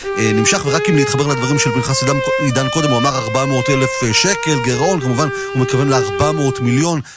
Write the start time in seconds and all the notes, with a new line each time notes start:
0.03 G4
0.64 G#4
1.24 A#4
1.88 C5
2.49 D5
3.12 C5
4.07 A#4
4.71 G#4
4.99 G4